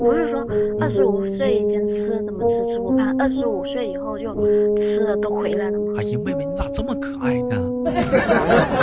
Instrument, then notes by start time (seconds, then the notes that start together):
tuba
0.00 A#3
0.49 G#3
0.94 G3
1.42 G#3
2.40 A#3
2.88 C4
3.35 C#4
4.35 G#3
6.25 C#4
7.22 B3